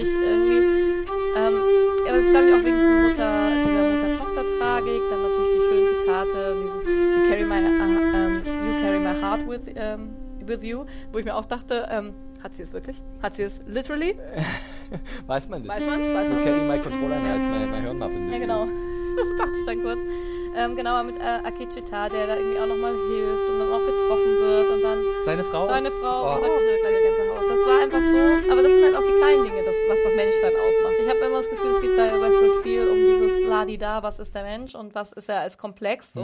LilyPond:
\new Staff \with { instrumentName = "viola" } { \time 4/4 \tempo 4 = 57 f'4 g'4 f'8 e'8 d'4 | g'2~ g'8 f'8 e'4 | d'4 c'2.~ | c'2. d'4 |
c'4 f'2.~ | f'4 g'2.~ | g'4 a'4 g'8 e'8 fis'8 g'8 | a'2 g'16 fis'16 g'8 fis'4 | }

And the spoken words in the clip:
ich irgendwie, ähm, ja, das ist, glaube ich, auch wegen diesem Mutter, dieser Mutter-Tochter-Tragik, dann natürlich die schönen Zitate, dieses You carry my, uh, um, you carry my heart with, um, with you, wo ich mir auch dachte, ähm, hat sie es wirklich? Hat sie es literally? Weiß man nicht. Weiß man's? Weiß You man's carry nicht? my Kontrolleinheit, my, my Hirnmuffin Ja, you. genau. dachte ich dann kurz. Ähm, genau, aber mit äh, Akechita, der da irgendwie auch nochmal hilft und dann auch getroffen wird und dann Seine Frau. seine Frau, Oh. oh. da krieg ich gleich wieder Gänsehaut. Das war einfach so, aber das sind halt auch die kleinen Dinge, das, was das Menschsein ausmacht. Ich habe immer das Gefühl, es geht bei Westworld viel um dieses Ladi-Da, was ist der Mensch und was ist er als Komplex Mhm.